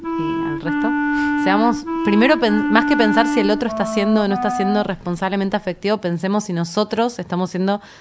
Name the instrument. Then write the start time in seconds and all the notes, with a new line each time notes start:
clarinet
0.00 E4
0.61 D4
1.82 E4
2.43 D4
3.64 A3
4.26 B3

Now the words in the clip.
y al resto. Seamos, primero, pen- más que pensar si el otro está siendo o no está siendo responsablemente afectivo, pensemos si nosotros estamos siendo